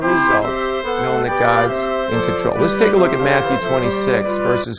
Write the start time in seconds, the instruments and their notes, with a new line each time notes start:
0.00 bassoon C3, clarinet E4, oboe G4, flute C5
0.40 bassoon C4, clarinet G4, oboe C5, flute E5
0.82 bassoon B3, clarinet A4, flute F#5
1.07 bassoon A3
1.26 bassoon B3, clarinet G4, oboe D5, flute G5
1.49 flute F5
1.68 bassoon C4, oboe C5, flute E5
2.08 bassoon F3, clarinet A4, flute D5
2.54 bassoon G3, clarinet G4, oboe B4
2.95 bassoon C3, oboe C5, flute E5
3.18 bassoon D3, flute F5
3.28 flute G5
3.39 bassoon E3, flute F5
3.59 bassoon F3, clarinet A4, flute E5
3.80 bassoon G3, clarinet G4, flute D5
4.24 clarinet F4, oboe B4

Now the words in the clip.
results, knowing that God's in control. Let's take a look at Matthew 26, verses